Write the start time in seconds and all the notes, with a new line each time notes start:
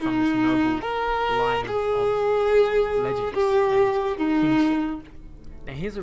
0.00 D#4
0.81 A#4
1.66 G#4
3.34 G4
4.17 D#4